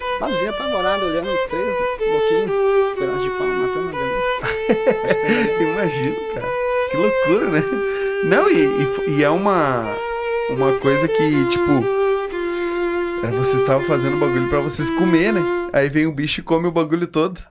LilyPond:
\new Staff \with { instrumentName = "violin" } { \time 4/4 \tempo 4 = 122 b'8 c''8 d''4. c''8 b'4 | a'4 g'4 fis'2 | b'4 a'2.~ | a'4 b'4 c''4 g'4~ |
g'1 | ais'4. g'8 c''8 a'8 f'4 | g'4 f'2 g'4 | f'2 e'4 f'4 | }